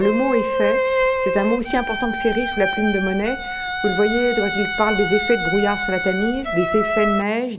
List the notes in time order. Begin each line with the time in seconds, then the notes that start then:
0.00 C5
1.64 G5
3.24 F#5
6.44 E5